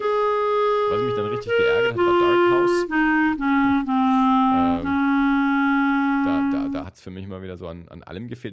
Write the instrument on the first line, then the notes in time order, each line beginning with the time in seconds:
clarinet
0.00 G#4
1.46 A#4
1.94 F4
2.87 D#4
3.36 C#4
3.84 C4
4.80 C#4